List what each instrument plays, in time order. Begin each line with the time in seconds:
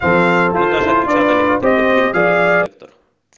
0.00 tuba F3, trombone C4, horn A4, trumpet F5
0.52 tuba F4, trombone F4, trumpet C5
0.81 tuba E4
1.05 tuba D4, horn B4, trumpet D5
1.60 tuba C4, trombone G4, horn C5, trumpet D#5
2.13 tuba F3, trombone G#4, horn D5, trumpet F5